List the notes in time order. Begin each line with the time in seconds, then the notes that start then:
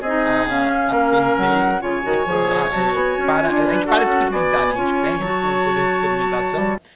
0.00 C4 G#4 D#5
0.06 D#4
0.47 C#4 F5
0.91 A#3 A#4
1.36 F#3 F#5
1.80 C#3 F4 C#5 G#5
2.03 D#3 F#4
2.25 F3 G#4
2.71 F#3 F#4 A5
2.94 B3 G#5
3.17 C#4
3.39 F4
3.49 D4
3.64 B4
3.83 F#4 A4 F#5
4.05 C#4
4.31 B3 D5 G#5
4.74 C#4 F4 C#5
5.19 F#3 F#4 A5
6.56 G3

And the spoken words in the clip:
a, a perder Ter problema. ah, é, para, a gente para de experimentar, né? A gente perde o, poder de experimentação